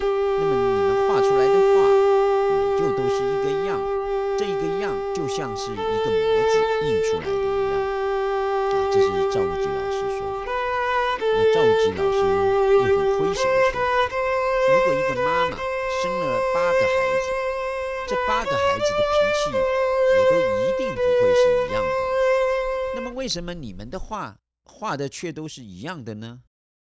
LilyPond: \new Staff \with { instrumentName = "violin" } { \time 4/4 \tempo 4 = 83 g'1~ | g'1 | a'2 g'2~ | g'2~ g'8 b'4 a'8~ |
a'8 g'2 c''8 b'8 c''8~ | c''4 b'8 c''2~ c''8~ | c''4 b'8 cis''8 d''4 c''4~ | c''4 b'4 c''2 | }